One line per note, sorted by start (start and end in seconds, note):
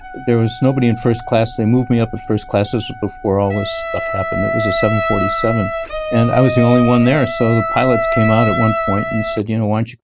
0.00 3.50 F#5
3.50 5.85 E5
5.89 7.04 D#5
7.04 9.39 E5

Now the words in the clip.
there was nobody in first class. They moved me up at first class. This was before all this stuff happened. It was a 747. And I was the only one there. So the pilots came out at one point and said, you know, why don't you